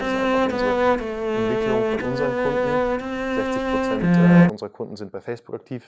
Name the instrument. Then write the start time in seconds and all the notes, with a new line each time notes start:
cello
0.00 C4
0.50 B3
0.99 A3
2.00 B3
3.00 C4
4.01 F3